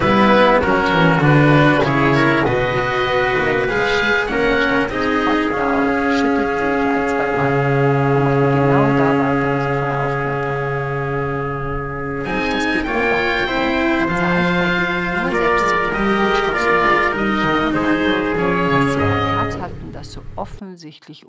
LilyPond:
<<
  \new Staff \with { instrumentName = "oboe" } { \time 4/4 \tempo 4 = 98 b'4 ais'4 b'4 cis''4 | dis''2 f''4 fis''4 | dis''4 f''2.~ | f''1~ |
f''1 | gis''4 g''2 f''4~ | f''4 d''4 dis''4 d''4 | dis''4 c''4 cis''4 dis''4 | }
  \new Staff \with { instrumentName = "trumpet" } { \time 4/4 e'4 fis'2 gis'8 ais'8 | b'2. ais'4 | gis'1~ | gis'1~ |
gis'1~ | gis'4 cis''4 c''2~ | c''4 ais'2.~ | ais'4 gis'2. | }
  \new Staff \with { instrumentName = "cello" } { \time 4/4 b4 cis'4 d'4 e'4 | fis'2 gis'4 cis'4 | dis'4 cis'2.~ | cis'1~ |
cis'1 | dis'4 f'4 e'4 f'4~ | f'2 g'4 f'4 | dis'2 cis'2 | }
  \new Staff \with { instrumentName = "double bass" } { \time 4/4 g4 fis8 e8 d4 cis4 | b,4 b8 ais8 gis4 ais4 | c'4 cis'2. | cis1~ |
cis1 | c'4 ais4 c'4 f4~ | f4 ais8 gis8 g8 gis8 ais8 gis8 | g8 dis8 gis8 fis8 f8 cis8 gis,4 | }
>>